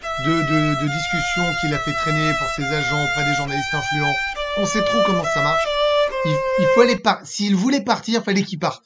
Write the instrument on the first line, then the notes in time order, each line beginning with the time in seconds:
violin
0.02 E5
0.87 F5
1.72 E5
2.59 F5
3.47 G5
4.35 D5
5.23 E5
5.65 D5
6.10 C5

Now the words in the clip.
de, discussions qu'il a fait traîner pour ses agents auprès des journalistes influents. On sait trop comment ça marche. Il, faut aller S'il voulait partir, fallait qu'il parte.